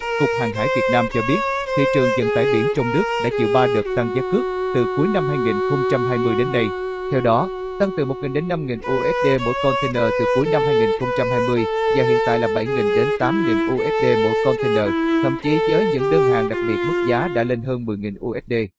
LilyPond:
\new Staff \with { instrumentName = "violin" } { \time 4/4 \tempo 4 = 109 ais'4 c''4 cis''4 c''4 | gis'4 ais'4 gis'4 fis'4~ | fis'1~ | fis'1 |
b'4 cis''4 b'4 a'4 | b'4 a'2 gis'4 | e'4 a'4. gis'8 e'4 | a'4 g'4 f'2 | }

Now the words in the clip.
Cục Hàng hải Việt Nam cho biết, thị trường vận tải biển trong nước đã chịu 3 đợt tăng giá cước từ cuối năm 2020 đến nay. Theo đó, tăng từ 1.000 đến 5.000 USD mỗi container từ cuối năm 2020 và hiện tại là 7.000 đến 8.000 USD mỗi container, thậm chí với những đơn hàng đặc biệt mức giá đã lên hơn 10.000 USD.